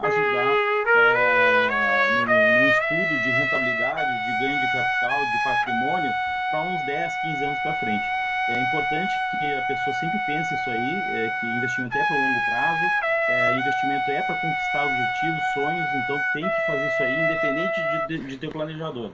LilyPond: \new Staff \with { instrumentName = "trumpet" } { \time 4/4 \tempo 4 = 106 gis'4. ais'8 b'4 cis''4 | dis''4 e''2 fis''4~ | fis''4 gis''4 fis''2~ | fis''1~ |
fis''1~ | fis''4 gis''2 e''4 | fis''1~ | fis''4 e''2. | }